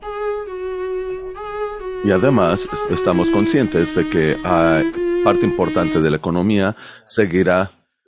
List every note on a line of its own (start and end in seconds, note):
0.02 0.46 G#4
0.46 1.35 F#4
1.35 1.79 G#4
1.79 2.68 F#4
2.68 2.90 G#4
2.91 3.11 F#4
3.11 3.56 E4
3.57 4.46 D#4
4.48 4.93 E4
4.93 5.60 F4
5.61 6.02 D#4